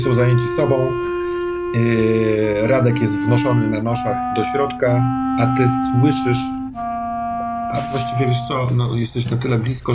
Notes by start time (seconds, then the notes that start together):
0.00 F4
2.39 D#4
2.85 D4
3.86 B3
4.82 C4
6.72 A#3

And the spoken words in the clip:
są zajęci sobą Yy, Radek jest wnoszony na noszach do środka, a ty słyszysz, a właściwie wiesz co, no, jesteś na tyle blisko,